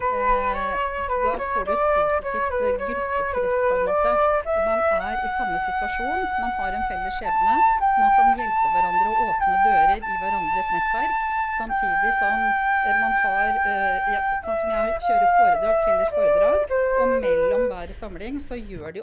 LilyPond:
\new Staff \with { instrumentName = "flute" } { \time 4/4 \tempo 4 = 108 b'4 cis''4 b'8 cis''8 d''4 | cis''8 b'8 cis''4 b'4 d''4 | e''4 fis''2.~ | fis''4 a''4 g''4 a''4~ |
a''4 g''4 a''2~ | a''4 g''2.~ | g''2 e''4 f''4 | e''4 d''4 c''4 b'4 | }